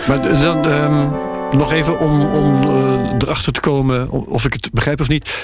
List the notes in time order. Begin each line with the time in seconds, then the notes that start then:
0.00 C4 E4 E5
1.09 F#3 A4 D5
2.13 G3 B3 G4